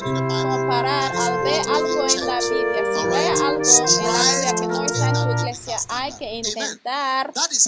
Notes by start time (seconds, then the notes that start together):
0.00 C3 E4 G4 C5
1.08 F3 F4 A4
1.40 G3
1.65 A3 C4 F4
2.20 A#3 D5
2.47 A3
2.75 G3 G4
3.03 F3
3.30 D#3 C5
3.59 D5
3.72 D#5
3.83 F3 F4 C5
4.43 A3
4.69 A#4
4.94 A#2 D4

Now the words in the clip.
comparar al ver algo en la Biblia. Si ve algo en la Biblia que no está en tu iglesia, hay que intentar